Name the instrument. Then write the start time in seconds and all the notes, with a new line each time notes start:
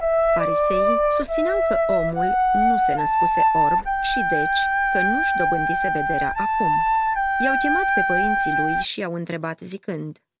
flute
0.00 E5
0.39 D5
1.28 E5
2.13 F#5
2.97 A5
3.85 G5
6.35 A5
7.15 G5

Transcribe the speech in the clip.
Fariseii susțineau că omul nu se născuse orb și deci că nu-și dobândise vederea acum. I-au chemat pe părinții lui și i-au întrebat zicând,